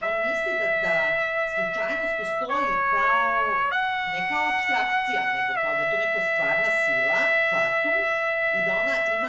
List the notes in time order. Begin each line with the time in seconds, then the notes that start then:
0.01 E5
2.48 C#5
3.71 F#5
5.56 E5